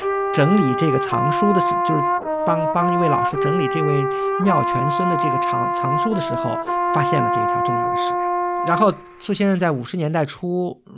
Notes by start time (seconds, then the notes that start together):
0.00 G4
1.10 F4
2.22 D#4
2.77 F4
3.32 G4
4.45 F4
6.11 E4
6.66 F4